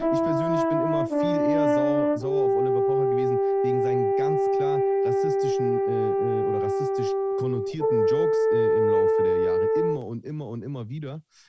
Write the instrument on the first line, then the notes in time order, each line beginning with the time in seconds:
horn
0.00 E4
1.10 D4
2.20 G4
7.79 A4